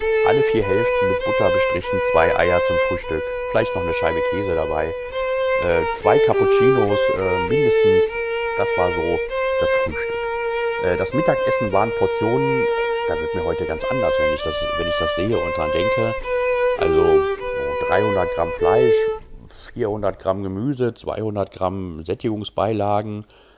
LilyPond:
\new Staff \with { instrumentName = "violin" } { \time 4/4 \tempo 4 = 100 a'4 b'4 c''4 b'4 | c''4 b'2.~ | b'8 c''4 ais'8 a'8 g'4 c''8 | ais'8 a'4 ais'2 c''8~ |
c''8 ais'2 c''4 ais'8~ | ais'2. c''4 | d''4. c''4. b'4 | g'4 b'2 a'4 | }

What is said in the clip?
alle vier Hälften mit Butter bestrichen, zwei Eier zum Frühstück, vielleicht noch eine Scheibe Käse dabei, äh, zwei Cappuccinos äh, mindestens, das war so das Frühstück. Äh, das Mittagessen waren Portionen, da wird mir heute ganz anders, wenn ich das, wenn ich das sehe und dran denke. Also 300 Gramm Fleisch, 400 Gramm Gemüse, 200 Gramm Sättigungsbeilagen,